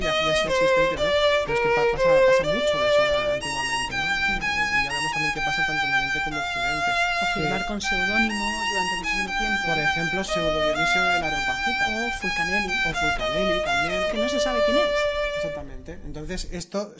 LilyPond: \new Staff \with { instrumentName = "violin" } { \time 4/4 \tempo 4 = 123 dis''4 c''4 d''4 ais'4 | c''4 d''2 ais''4 | g''4 gis''4 ais''8 gis''8 g''4~ | g''4 f''2. |
g''4 ais''4. gis''8 g''4~ | g''4 dis''4 f''4 g''4~ | g''4 gis''4 g''8 f''8 dis''4 | f''8 dis''8 d''2. | }